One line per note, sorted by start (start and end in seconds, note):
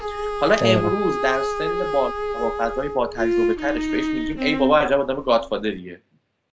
0.00 3.17 G#4
3.17 3.57 F4
3.57 4.36 D#4
4.36 4.76 C4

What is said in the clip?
حالا امروز در سن با با فضای با تجربه ترش بهش میگیم ای بابا عجب آدم گادفادریه.